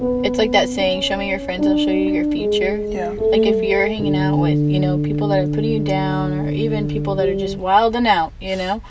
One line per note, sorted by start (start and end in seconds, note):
0.00 0.75 B3
0.75 1.55 C#4
1.58 2.36 D4
2.36 3.16 G#3
3.17 3.97 A3
3.99 7.17 D3
7.17 7.57 G3